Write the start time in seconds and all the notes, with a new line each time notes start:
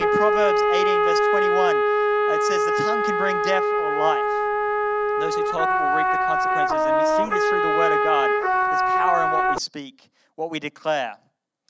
0.00 G#4
5.57 F#4
6.70 D#4
7.30 G#4
8.42 F#4